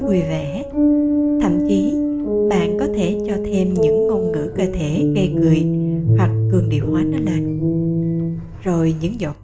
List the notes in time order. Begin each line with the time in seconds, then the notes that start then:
0.00 C#4
0.73 D4
2.24 G#3
3.75 A3
4.55 F#3
4.93 D3
5.31 E3
6.05 A2
6.83 D#3
7.58 E3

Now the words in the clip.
vui vẻ thậm chí bạn có thể cho thêm những ngôn ngữ cơ thể gây cười hoặc cường điệu hóa nó lên. Rồi những giọt